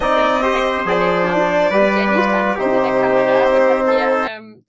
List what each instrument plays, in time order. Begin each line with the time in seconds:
0.00 bassoon C4, trombone D#4, trumpet D5, violin D#5
0.42 trombone G4, trumpet C5
0.84 bassoon F3, trombone G#4, violin D5
1.30 trombone D4
1.70 bassoon G3, trombone G4, trumpet B4
2.15 trombone F4
2.55 bassoon C3, trombone D#4, trumpet G4, violin C5
3.42 bassoon C4
3.86 trumpet A4